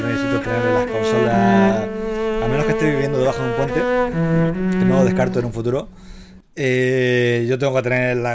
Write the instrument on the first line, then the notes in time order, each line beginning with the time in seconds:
cello
0.00 C#4
0.44 B3
0.88 A3
1.32 G3
1.73 A3
3.26 A#3
3.68 B3
4.12 E3
4.53 F#3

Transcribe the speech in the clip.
necesito tener las consolas, a menos que esté viviendo debajo de un puente, que no lo descarto en un futuro. eh, yo tengo que tener